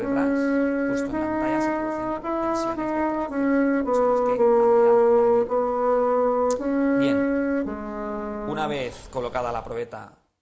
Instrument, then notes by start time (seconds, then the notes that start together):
bassoon
0.00 C#4
1.11 D#4
2.22 E4
2.76 D#4
3.29 C#4
3.84 B3
4.36 A#3
5.48 B3
6.58 C#4
7.65 G#3